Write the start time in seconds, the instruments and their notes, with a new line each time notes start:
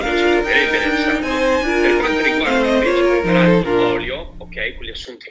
0.00 cello D4, violin A#4 F5
0.08 viola F4
0.43 cello D#4, viola D#4, violin G5
0.83 cello D4
1.21 cello C4, violin C5 G#5
1.61 cello D4, viola F4, violin A#4
2.02 viola D#4, cello D#4, violin G5
2.43 cello A3, viola C4, violin C5 F5
2.63 violin D#5
2.83 cello A#3, viola F4, violin C#5
3.04 violin A#4
3.23 cello F3, viola D#4, violin C5
3.45 violin A4
3.62 cello A#2, viola D4, violin F4 A#4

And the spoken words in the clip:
non si troverebbe nel sangue. Per quanto riguarda invece i preparati olio, ok, quelli assunti